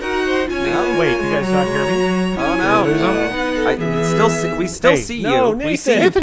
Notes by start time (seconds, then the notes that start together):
0.00 D#4 F#4 A#4 F#5
0.25 C5
0.45 C#4 F4 C#5 G#5
0.72 B3
0.96 A#3
1.19 G#3
1.41 F#3 F#4 A#5
1.64 G#3
1.88 F#3
2.36 C#4 E4 G#5
2.62 B3
2.83 A3 F#5
3.29 B3 D#4 B4
3.55 A4
3.75 E3 B3 G#4 E5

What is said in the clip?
Nathan? wait, you guys not hear me? Oh Did no. we lose him? I we still see, we still Hey. see No, you. We see you Nathan.